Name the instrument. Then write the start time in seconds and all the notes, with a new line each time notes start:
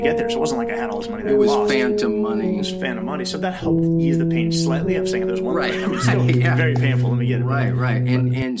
tuba
0.00 A#3
1.22 G#3
2.41 F#3
3.62 E3
4.83 F#3
6.01 B2